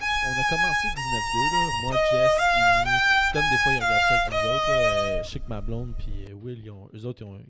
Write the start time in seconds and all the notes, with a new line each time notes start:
0.00 G#5
0.96 A#5
1.92 D#5
2.38 F5
2.85 G5
3.35 G#5
3.80 F5
4.31 D#5